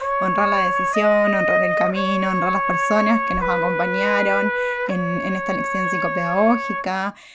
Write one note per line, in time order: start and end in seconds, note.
0.00 0.93 C#5
0.93 1.91 D#5
1.95 3.41 C#5
3.41 4.88 B4
4.89 6.85 C#5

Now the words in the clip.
honrar la decisión, honrar el camino, honrar las personas que nos acompañaron en, esta lección psicopedagógica,